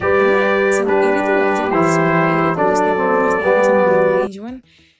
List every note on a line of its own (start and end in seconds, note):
0.00 1.70 G3
0.00 0.85 G4
0.00 0.87 B4
0.00 0.85 D5
0.85 1.71 D4
0.85 2.57 G4
0.85 1.70 B4
1.70 2.56 E3
1.70 2.56 E4
1.70 2.56 C5
2.56 3.42 F#3
2.56 2.97 D4
2.56 3.42 A4
2.56 4.27 D5
2.97 3.39 C4
3.42 4.27 G3
3.42 4.27 B3
3.42 3.85 G4
3.86 4.27 F#4